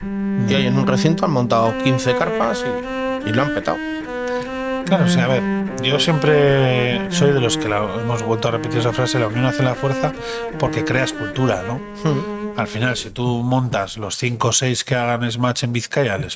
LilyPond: \new Staff \with { instrumentName = "cello" } { \time 4/4 \tempo 4 = 148 g1 | c'4 b8 a8 b4 c'4 | d'4 dis'4 b4 c'4 | f4 g4 c4 c'4 |
ais8 gis8 g8 f8 dis4 ais4~ | ais4 dis4 dis'4 d'4 | c'4 ais4 dis4 dis'8 d'8 | c'8 ais8 gis2. | }